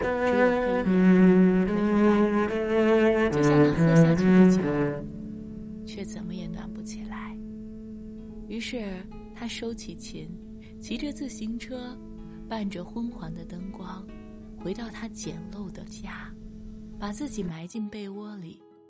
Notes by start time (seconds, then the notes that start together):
0.02 B3
0.84 F#3
1.66 G#3
2.49 A3
3.30 D3
3.77 E3
4.16 F#3
4.62 D3
4.99 A3